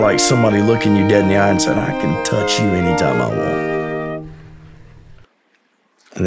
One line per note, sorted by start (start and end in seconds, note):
0.00 0.49 D4
0.00 0.49 F4
0.00 1.88 A#4
0.00 0.47 F5
0.49 2.82 D#4
0.49 0.96 D#4
0.49 2.35 G5
0.96 1.40 D#3
1.40 1.64 D#4
1.67 1.87 D4
1.87 2.11 C4
1.87 2.79 C5
2.14 2.33 A#3
2.33 2.79 G#3
2.33 3.29 F5
2.79 3.29 A#3
2.79 3.29 D4
2.79 3.03 A#4
3.04 3.28 G#4
3.29 4.25 D#3
3.29 4.22 A#3
3.29 4.23 G4
3.29 4.22 D#5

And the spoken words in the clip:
like somebody looking you dead in the eye and said, I can touch you anytime I want. And